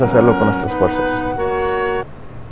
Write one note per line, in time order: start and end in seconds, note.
0.00 0.68 F#3
0.00 0.66 C#4
0.00 0.66 A#4
0.00 2.03 F#5
0.66 1.36 B3
0.66 1.35 D#4
0.66 1.34 B4
1.35 2.03 A#3
1.35 2.03 F#4
1.35 2.03 C#5